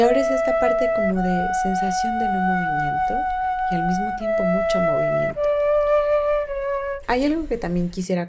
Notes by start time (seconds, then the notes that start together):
0.00 E5
1.14 F#5
4.20 E5
5.35 D5
6.46 C#5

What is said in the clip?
ahora es esta parte como de sensación de no movimiento y al mismo tiempo mucho movimiento. Hay algo que también quisiera